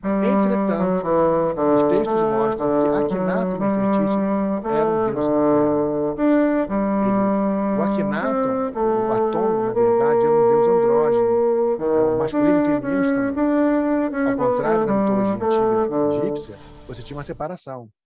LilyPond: \new Staff \with { instrumentName = "bassoon" } { \time 4/4 \tempo 4 = 117 g4. fis8 e4 d4 | a4 d4 fis4 g4~ | g4 a4 d2 | d'4 g2. |
c'4 a2 ais4~ | ais2. dis4 | d'4 cis'4 d'4. cis'8 | b8 a8 g4 a4 d4 | }